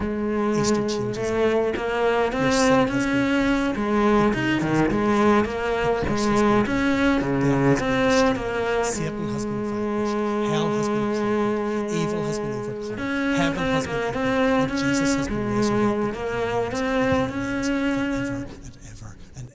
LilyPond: \new Staff \with { instrumentName = "cello" } { \time 4/4 \tempo 4 = 104 gis2 a4 ais4 | c'4 cis'4. gis4 dis'8 | dis8 gis4 ais4 gis4 cis'8~ | cis'8 cis4 c'4 ais4 gis8~ |
gis1~ | gis2~ gis8 cis'4 c'8 | ais8 c'4 cis'4 gis4. | ais4 c'4 cis'2 | }